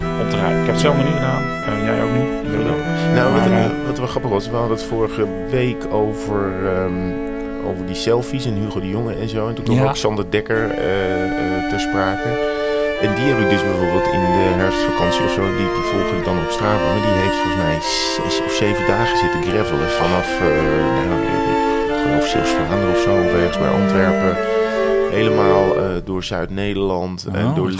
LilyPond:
<<
  \new Staff \with { instrumentName = "violin" } { \time 4/4 \tempo 4 = 74 e''2. fis''4~ | fis''4 e''2.~ | e''1~ | e''4 fis''2. |
g''4 a''4 ais''4 c'''4 | ais''2. a''4 | g''2 a''4 f''4 | d''4 e''2 d''4 | }
  \new Staff \with { instrumentName = "violin" } { \time 4/4 g'2 a'2~ | a'1~ | a'1~ | a'2. d''4~ |
d''16 c''4.~ c''16 d''4 dis''4 | d''2 c''2 | d''4 c''8 ais'8 a'2 | d''2 cis''4 a'4 | }
  \new Staff \with { instrumentName = "viola" } { \time 4/4 b2 cis'4 d'4~ | d'4 cis'2.~ | cis'1~ | cis'4 d'2 a'4 |
g'4 f'2.~ | f'2 g'4 f'4~ | f'4 e'2 d'8 e'8 | f'4 ais'4 a'8 g'8 fis'4 | }
  \new Staff \with { instrumentName = "cello" } { \time 4/4 e2 a4 d8 e8 | fis8 d8 a2.~ | a1~ | a4 d'2. |
e'4 f'8 e'8 d'8 c'8 ais8 a8 | ais8 c'8 d'4 e'4 f'4 | ais4 c'4 cis'4 d'8 c'8 | ais8 a8 g4 a4 d4 | }
>>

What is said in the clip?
om te rijden. Ik heb het zelf nog niet gedaan. Jij ook niet, weet ik. Geweldig. Nou, wat, Maar, wat wel grappig was, we hadden het vorige week over, ehm, over die selfies en Hugo de Jonge en zo. En toen kwam Ja. ook Sander Dekker eh, eh, ter sprake. En die heb ik dus bijvoorbeeld in de herfstvakantie of zo, die, die volg ik dan op Strava. Maar die heeft volgens mij zes of zeven dagen zitten gravelen vanaf, eh, nou, ik geloof Zeeuws-Vlaanderen of zo, of ergens bij Antwerpen. Helemaal door Zuid-Nederland en Oh, door goed.